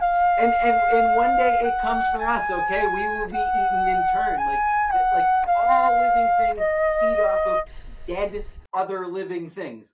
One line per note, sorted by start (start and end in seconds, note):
0.00 1.62 F5
1.62 2.17 F#5
2.18 3.27 G#5
3.31 4.37 F#5
4.37 4.90 G#5
4.90 5.45 F#5
5.46 6.55 F5
6.57 7.66 D#5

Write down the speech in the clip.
and and and one day it comes for us okay we will be eaten in turn like that like all living things feed off of dead other living things.